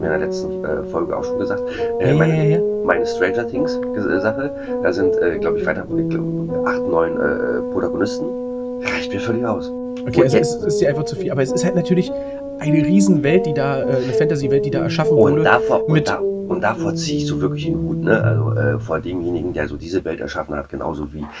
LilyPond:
\new Staff \with { instrumentName = "tuba" } { \time 4/4 \tempo 4 = 102 fis2 b4 ais4 | gis4 ais4 b4 cis'4 | b8 a8 gis8 fis8 e4 b4~ | b1~ |
b4. ais8 gis8 ais8 fis8 b8~ | b8 cis'4 d'4 ais4 b8 | a8 gis8 e8 a2 g8 | fis8 e8 d4 e4 a,4 | }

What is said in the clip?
wir in der letzten äh, Folge auch schon gesagt, äh, ja, meine, ja, ja. meine Stranger Things äh, Sache, da sind, äh, glaube ich, weiter, glaub, acht, neun äh, Protagonisten, reicht mir völlig aus. Okay, also es ist dir einfach zu viel, aber es ist halt natürlich eine Riesenwelt, die da, äh, eine Fantasy-Welt, die da erschaffen wurde. Und davor, mit, und, da, und davor ziehe ich so wirklich den Hut, ne? Also äh, vor demjenigen, der so diese Welt erschaffen hat, genauso wie